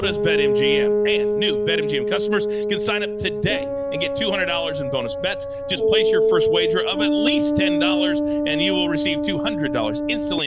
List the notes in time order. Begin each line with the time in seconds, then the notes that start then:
0.00 G#3
3.48 C#4
5.77 A3
6.92 D4